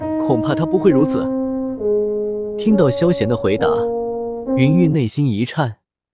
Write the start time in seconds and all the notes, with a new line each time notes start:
0.00 D#4
0.89 C4
1.78 G#3
2.70 C#4
3.59 A#3
4.45 C4